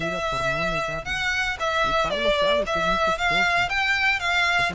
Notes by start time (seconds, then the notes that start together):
0.00 E5
1.04 F#5
1.59 E5
2.10 D5
2.66 E5
3.17 F5
3.69 G5
4.19 F5